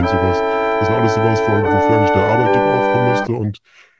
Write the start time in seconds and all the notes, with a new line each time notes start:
0.00 C#4 E4 A4 G5
1.64 D4 F#5
2.42 G3 B4 G5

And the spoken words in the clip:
und sowas. Das sind alles sowas, für, wofür eigentlich der Arbeitgeber aufkommen müsste und